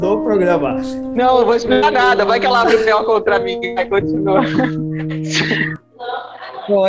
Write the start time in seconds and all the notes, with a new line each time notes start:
0.01 D#4
0.34 D4
0.66 C4
1.30 A#3
1.65 G#3
1.98 G3
2.63 A3
3.27 A#3
3.98 D#3